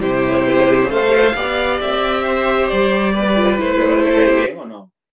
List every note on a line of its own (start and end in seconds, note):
0.00 0.89 C3
0.00 0.90 E4
0.00 0.90 G4
0.00 0.90 C5
0.89 1.34 A3
0.89 1.35 A4
0.89 1.34 C5
0.89 1.79 F5
1.34 1.79 B3
1.34 3.35 G4
1.34 2.23 D5
1.80 2.70 C4
1.80 2.67 E5
2.23 3.12 C5
2.67 3.60 G3
2.67 3.57 D5
3.13 4.03 B4
3.35 3.57 F4
3.57 4.46 A3
3.57 4.46 E4
3.57 4.46 C5
4.03 4.25 A4
4.25 4.46 G4